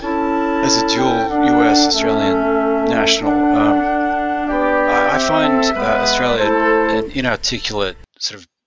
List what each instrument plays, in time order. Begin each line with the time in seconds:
0.00 bassoon C#4, clarinet E4, oboe A4, flute A5
0.97 flute G5
1.28 bassoon D4, clarinet D4, flute F#5
1.92 bassoon A3, clarinet C#4, flute E5
3.19 bassoon D4, clarinet D4, flute F#5
4.46 bassoon B3, oboe G4, flute D5
5.09 bassoon C4, clarinet C4, flute E5
5.41 oboe A4
5.73 bassoon G#3, clarinet B3, oboe B4
6.23 flute D5
6.36 bassoon A3, clarinet E4, oboe A4, flute C5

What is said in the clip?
as a dual US Australian national, um, I, I, find uh, Australia an inarticulate sort of